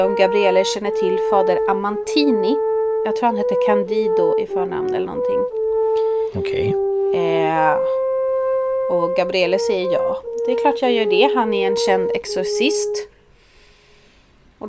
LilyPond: \new Staff \with { instrumentName = "horn" } { \time 4/4 \tempo 4 = 147 ais'2 a'2~ | a'8 gis'8 a'2. | b'4. a'4. g'8 fis'8~ | fis'8 b'4 a'2 g'8~ |
g'2~ g'8 c''4.~ | c''2. ais'4 | c''4 ais'4. gis'4. | ais'2 gis'2 | }